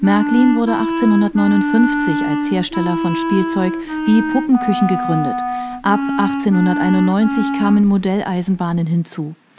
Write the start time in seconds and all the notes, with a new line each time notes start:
0.00 D4
0.63 E4
1.32 D4
2.71 E4
3.85 D#4
4.48 B3
5.82 C#4
6.48 D4
7.16 C#4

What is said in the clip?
Märklin wurde 1859 als Hersteller von Spielzeug wie Puppenküchen gegründet. Ab 1891 kamen Modelleisenbahnen hinzu.